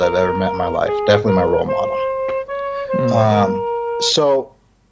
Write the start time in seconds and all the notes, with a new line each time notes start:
0.00 A#4
0.84 G#4
1.23 A#4
1.66 C5
2.45 C#5
2.86 C5
3.30 A#4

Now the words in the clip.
I've ever met in my life. Definitely my role model. Um, so